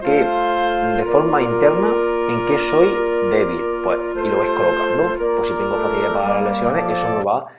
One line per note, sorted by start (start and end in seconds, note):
0.00 1.05 A3
0.00 6.22 F4
0.00 1.03 C5
0.00 1.05 F5
1.04 4.14 A#3
1.04 4.14 A#4
1.04 4.14 D5
4.14 5.17 A3
4.14 5.18 C5
5.18 5.69 A#3
5.18 6.73 A#4
5.18 7.24 D5
5.69 6.21 A3
6.22 6.73 G3
6.22 7.24 A#3
6.74 7.24 F3
6.74 7.24 A4